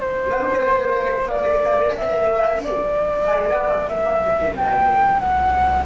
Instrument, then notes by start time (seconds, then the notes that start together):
flute
0.00 C5
1.29 D5
1.97 E5
2.63 D5
3.88 E5
4.56 G5
5.19 F#5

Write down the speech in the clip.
ممكن اللي بينك فرنك تربية حين وعدين خيرا فكيف فكك الله